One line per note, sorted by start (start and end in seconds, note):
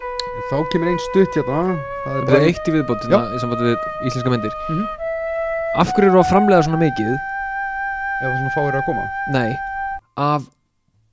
0.00 1.64 B4
1.66 2.49 C#5
2.52 4.98 D#5
4.98 5.81 E5
5.84 6.67 F#5
6.69 9.99 G5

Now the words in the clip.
þá kemur einn stutt hérna það er er eitt í viðbót hérna, í sambandi við íslenska myndir. Mhm. af hverju eru að framlega svona mikið? Það svona fáir að koma? Nei, af